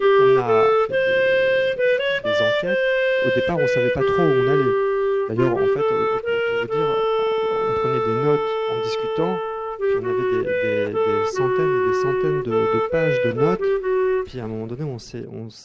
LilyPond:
\new Staff \with { instrumentName = "clarinet" } { \time 4/4 \tempo 4 = 135 g'4 a'4 c''2 | b'8 cis''8 d''4 c''2 | b'4 g'2. | f'8 g'8 a'4 ais'4 a'4~ |
a'1~ | a'2 g'8 fis'4 b'8~ | b'8 a'4 fis'2~ fis'8 | a'4 b'4 a'8 g'8 fis'4 | }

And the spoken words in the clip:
on a fait des, enquêtes. Au départ, on ne savait pas trop où on allait. D'ailleurs, en fait, pour tout vous dire, euh, on prenait des notes en discutant, puis on avait des, centaines et des centaines de, pages de notes. Puis à un moment donné, on s'est on,